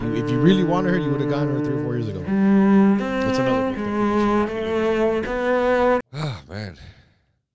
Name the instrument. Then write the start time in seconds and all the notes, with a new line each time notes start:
cello
0.00 D3
2.26 G3
2.99 C4
3.76 G#3
4.48 A3
5.26 B3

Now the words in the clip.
you if you really wanted her, you would have gotten her three or four years ago. What's another book that people should not be looking at right now, Paul? ah man.